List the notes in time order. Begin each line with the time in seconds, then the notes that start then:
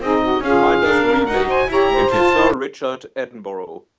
0.00 C4 D#4 G#4 D#5
0.21 F#4
0.39 C#4 F4 G#4 F5
0.84 D4 A#4
1.04 A#4
1.25 D#4 F#4 F#5
1.48 C5 G#5
1.67 E4 G4 C#5 A#5
1.92 C5
2.10 F4 A5
2.34 E4